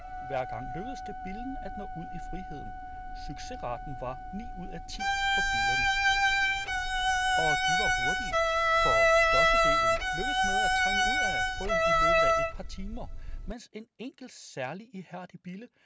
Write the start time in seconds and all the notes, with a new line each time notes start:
0.00 F#5
4.99 G5
6.67 F#5
8.32 E5
10.00 F#5
11.68 E5